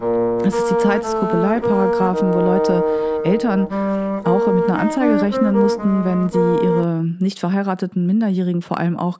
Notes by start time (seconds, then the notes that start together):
0.00 A#2
0.51 A#3
1.02 A3
1.61 A#3
2.10 D#3
3.69 G3
4.23 A#3
4.73 D#4
4.99 D4
5.30 C4
5.52 A#3
5.77 G#3
6.32 A#3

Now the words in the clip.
Das ist die Zeit des Kuppeleiparagraphen, wo Leute, Eltern auch mit einer Anzeige rechnen mussten, wenn sie ihre nicht verheirateten Minderjährigen, vor allem auch